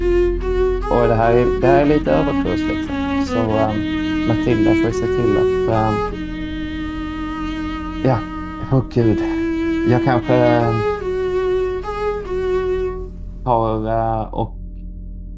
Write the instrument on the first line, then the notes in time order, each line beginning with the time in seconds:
viola
0.00 F4
0.41 F#4
0.81 G#4
1.23 F#4
1.61 F4
1.84 D#4
2.06 C#4
2.45 D#4
2.88 C#4
3.27 B3
3.50 C#4
3.68 D#4
4.49 E4
4.90 F#4
5.73 G#4
6.12 D#4
9.00 E4
10.22 D#4
10.61 G#4
11.01 F#4
11.83 G#4
12.25 F#4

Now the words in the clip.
och det här, är, det här är lite överkurs liksom. Så eh, Matilda får ju se till att eh, Ja, åh gud. Jag kanske eh, har och...